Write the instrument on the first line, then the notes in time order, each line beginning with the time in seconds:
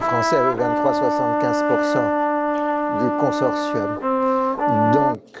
trombone
0.00 E4
0.58 D4
4.00 C4
4.59 D4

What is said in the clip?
Français avaient 23,75% du consortium. Donc